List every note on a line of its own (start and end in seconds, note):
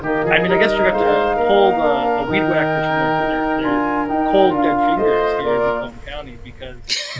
0.00 0.23 D#3
0.00 0.47 A#3
0.00 0.25 G4
0.00 0.90 D#5
0.24 0.46 F3
0.24 0.48 G#4
0.46 0.91 G3
0.46 1.81 D#4
0.46 0.92 A#4
0.90 1.36 G#3
0.90 1.36 C5
0.90 2.25 F5
1.36 2.26 A#3
1.36 4.96 A#4
1.81 2.26 D4
2.28 3.18 D#3
2.28 3.63 D#4
2.28 3.61 G5
3.19 3.63 D#4
3.61 4.08 D4
3.61 4.07 F4
3.61 4.06 G#5
4.07 4.50 D#4
4.07 4.52 D#4
4.07 4.53 G5
4.50 4.97 D4
4.50 5.85 F4
4.50 4.97 F5
4.97 5.42 A3
4.97 5.42 C5
4.97 5.42 D#5
5.42 5.88 A#3
5.42 5.90 A#4
5.42 5.88 D5